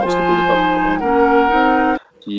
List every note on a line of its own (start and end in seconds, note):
0.00 1.01 F3
0.00 0.51 F4
0.00 0.98 C5
0.00 0.98 G#5
0.51 1.00 D#4
0.98 1.51 A#3
0.98 1.48 C#4
0.98 1.98 A#4
0.98 1.96 F#5
1.48 1.98 C4
1.48 1.97 D#4